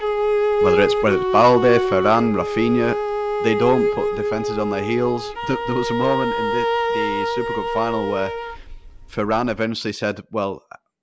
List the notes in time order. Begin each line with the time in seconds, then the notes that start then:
0.00 G#4
1.06 F#4
2.14 G#4
5.34 A#4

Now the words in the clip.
Whether it's whether it's Balde, Ferran, Rafinha, they don't put defenses on their heels. There, was a moment in the the Super Cup final where Ferran eventually said, "Well,